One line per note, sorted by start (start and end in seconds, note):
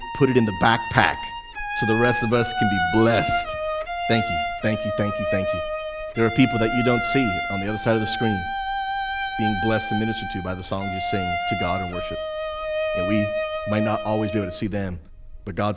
0.00 1.54 A#5
1.54 2.31 G#5
2.31 3.07 F#5
3.07 3.44 F5
3.44 3.83 D#5
3.86 4.61 F5
4.61 6.14 D#5
6.14 7.66 F5
7.66 10.74 G5
10.79 11.92 F5
11.92 14.61 D#5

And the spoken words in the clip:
put it in the backpack so the rest of us can be blessed. Thank you, thank you, thank you, thank you. There are people that you don't see on the other side of the screen being blessed and ministered to by the songs you sing to God and worship. And we might not always be able to see them, but God